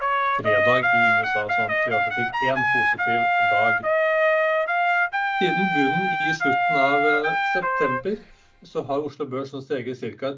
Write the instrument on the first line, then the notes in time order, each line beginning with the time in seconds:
trumpet
0.00 C#5
0.44 D#5
0.82 F5
1.22 F#5
1.48 F5
1.68 D#5
1.90 F5
2.10 F#5
2.32 A#5
2.54 G#5
2.97 F5
3.82 D#5
4.67 F5
5.11 G5
6.39 F5
7.23 G5
7.62 C5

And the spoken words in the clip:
fredag i USA, sånn at vi også fikk én positiv dag. Siden bunnen i slutten av eh, september så har Oslo Børs nå steget ca.